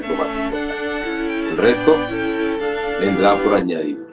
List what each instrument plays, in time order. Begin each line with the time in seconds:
0.00 cello A3, viola C#4, violin A4 E5
0.51 cello D4, viola D4, violin F#5
1.04 cello C#4, viola E4
1.29 violin G5
1.44 violin A5
1.56 cello B3, viola D4, violin D5 G5
2.08 cello C#4, viola E4, violin A4
2.59 cello D4, viola D4, violin F5
3.12 cello B3, violin G4